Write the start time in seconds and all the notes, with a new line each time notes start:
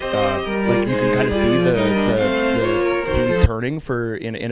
0.00 C4 G4 C5 D#5
0.44 G3 A#4
0.63 F4 D5
0.85 G#3 D#4 G#4 C5
1.29 G3 F4 D5
1.53 F3
1.72 G3 D#4 A#4 D#5
1.93 D4
2.16 A3 C4 C5 F5
2.59 A#3 F4 C#5
2.82 A#4
3.05 D#3 F#4 C5
3.26 F3 F4 A4
3.36 D#4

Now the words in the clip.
uh, like you can kind of see the the the seed turning for in in